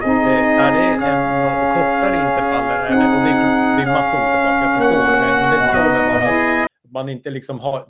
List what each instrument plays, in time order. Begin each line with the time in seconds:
0.00 tuba C4, saxophone D#4, oboe G#4, trumpet D#5
0.95 saxophone C#4, tuba C#4, trumpet F5
2.87 tuba C4, saxophone D#4, trumpet F#5
3.82 tuba C#4, saxophone C#4, trumpet F5
4.77 tuba A#3, oboe F#4, trumpet F#5
5.73 tuba B3, saxophone D#4, trumpet D#5
6.23 saxophone E4, oboe G#4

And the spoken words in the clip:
Eh, är det en no, kortare intervaller? Eller, och det är, det är massa olika saker, jag förstår det, men, men det slår mig bara att man inte liksom har...